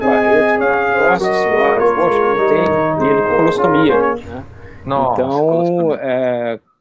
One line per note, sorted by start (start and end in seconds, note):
0.00 0.59 C4
0.00 1.19 G#4
0.00 0.59 D#5
0.00 0.59 G#5
0.59 1.18 C#4
0.59 0.88 C#5
0.59 1.19 F5
0.93 1.17 C5
1.17 1.48 F#3
1.17 1.78 F#4
1.17 2.95 A#4
1.17 1.79 D#5
1.49 1.78 G#3
1.78 2.08 A#3
1.78 2.37 F4
1.78 2.97 C#5
2.08 2.37 G#3
2.37 2.67 G3
2.37 3.55 D#4
2.68 2.96 D#3
2.96 3.26 G#3
2.96 4.19 G#4
2.96 3.59 C5
3.29 3.56 A#3
3.56 3.85 C#4
3.56 3.87 F4
3.56 3.89 A#4
3.87 4.18 A#3
3.87 4.17 C#4
3.87 4.01 C5
4.01 4.16 C#5